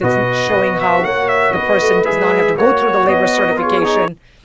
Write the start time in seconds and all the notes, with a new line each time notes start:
0.00 B2 F#4 B4 D#5
0.51 B3
0.79 E5
1.03 A#3 C#5 F#5
1.28 E5
1.53 B3 B4 D#5
1.81 A3
2.04 G#3 G#4 E5
2.56 A#3 F#4 C#5
3.06 B3 D#5
3.33 B4
3.48 A#4
3.56 F4 C#5
3.63 G#4
3.83 D#4